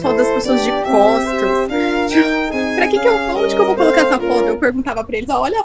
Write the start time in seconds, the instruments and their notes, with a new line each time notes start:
0.00 tuba A3, horn E4, flute A4, violin C5
0.43 tuba B3, horn D4, flute G4, violin D5
0.84 horn C4, tuba C4, violin E5
1.25 horn G4, flute C5
1.68 tuba D4, horn F4, flute A#4, violin F5
2.09 tuba D#4, horn D#4, violin G5
2.50 tuba C4, flute G#4, violin G#5
2.93 tuba C#4, horn C#4, violin F5
3.35 tuba G3, flute A#4, violin D#5
3.75 tuba A3, horn C4, flute C5, violin F5
4.17 tuba A#3, horn C#4, flute F4, violin A#4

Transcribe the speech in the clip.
fotos das pessoas de costas. Tipo, para que que eu, onde que eu vou colocar essa foto? Eu perguntava para eles, olha a